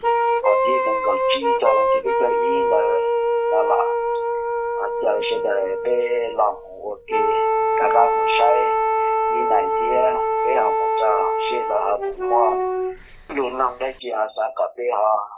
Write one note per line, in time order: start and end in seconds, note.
0.02 0.42 A#4
0.42 1.41 C5
1.41 1.61 A#4
1.63 2.03 C5
2.03 7.09 A#4
7.09 11.94 A4
11.94 12.14 G4
12.15 12.96 F#4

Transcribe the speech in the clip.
còn đi đừng có chi cho làm thì bây giờ yên là là là Ờ, họ sẽ để cái làm của cái cả các một sai như này kia, cái họ một giờ sẽ là họ cũng mua. Luôn năm đấy chỉ họ sẽ có cái họ